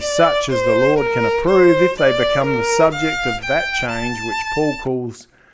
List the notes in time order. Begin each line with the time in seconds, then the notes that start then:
0.00 D5
0.49 C5
0.96 A#4
1.47 C5
1.97 D5
2.41 A#4
2.91 F5
3.42 G5
3.88 A5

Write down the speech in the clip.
such as the Lord can approve if they become the subject of that change which Paul calls